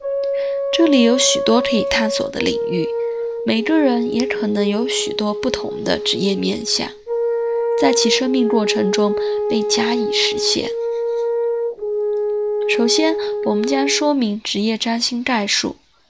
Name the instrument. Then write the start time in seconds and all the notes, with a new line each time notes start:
horn
0.00 C#5
2.36 A#4
3.53 G#4
7.06 A#4
8.23 G#4
10.59 A#4
11.78 G#4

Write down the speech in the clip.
这里有许多可以探索的领域，每个人也可能有许多不同的职业面相，在其生命过程中被加以实现。首先，我们将说明职业占星概述，